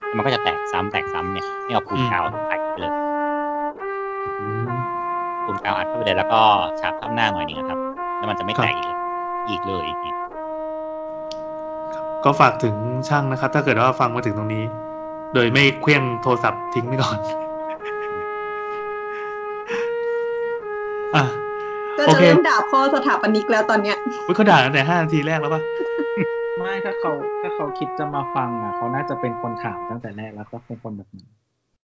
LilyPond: \new Staff \with { instrumentName = "trombone" } { \time 4/4 \tempo 4 = 64 gis'4 g'4 f'8 dis'8 d'4 | g'4 f'4 dis'4. d'8 | c'8 f'2~ f'8 dis'4~ | dis'1~ |
dis'4 f'4 dis'4 gis'4~ | gis'4 ais'4 gis'2~ | gis'2. ais'4~ | ais'4 gis'8 fis'8 f'2 | }